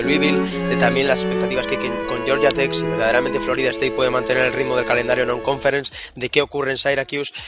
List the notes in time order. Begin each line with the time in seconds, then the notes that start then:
0.01 F#3 A3 C#4 F#4
0.50 F3 C#4 G#4 C#5
0.99 F#3 F#4 A4 D5
1.51 G#3 E4 B4
2.02 A3 C#5
2.29 A4
2.53 E3 G#4 B4
3.03 G#3 B4
3.55 A3 A4 C#5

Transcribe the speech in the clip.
en Louisville, de también las expectativas que hay con Georgia Tech, si verdaderamente Florida State puede mantener el ritmo del calendario non-conference, de qué ocurre en Syracuse,